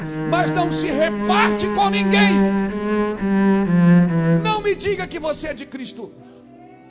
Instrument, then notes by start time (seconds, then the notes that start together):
cello
0.00 D#3
0.90 G#3
1.81 G3
2.69 G#3
3.20 G3
3.65 F3
4.08 E3